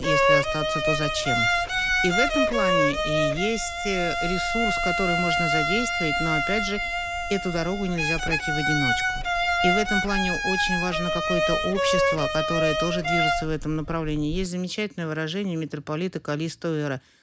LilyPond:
\new Staff \with { instrumentName = "violin" } { \time 4/4 \tempo 4 = 143 cis''4 dis''2 f''4 | fis''4 f''8 dis''8 cis''4 dis''4 | f''1~ | f''1~ |
f''2. gis''8 fis''16 gis''16 | fis''2 f''4. fis''8 | gis''2 dis''2 | cis''4 dis''2 f''4 | }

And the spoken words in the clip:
Если остаться, то зачем? И в этом плане и есть ресурс, который можно задействовать, но опять же, эту дорогу нельзя пройти в одиночку. И в этом плане очень важно какое-то общество, которое тоже движется в этом направлении. Есть замечательное выражение митрополита Калистовера,